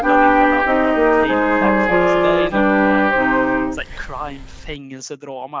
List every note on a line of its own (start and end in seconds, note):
0.00 0.63 B3
0.00 0.62 D4
0.00 1.27 G4
0.00 0.64 G5
0.65 0.95 C4
0.65 1.88 D#4
0.65 1.27 D#5
0.95 1.26 A#3
1.27 1.59 G#3
1.27 2.50 G#4
1.27 1.88 C5
1.59 1.88 G3
1.88 2.50 F3
1.88 2.50 F4
1.88 2.50 D5
2.50 3.13 G3
2.50 3.12 D4
2.50 3.74 G4
2.50 3.10 B4
3.10 3.76 C3
3.10 3.76 D#4
3.10 3.71 C5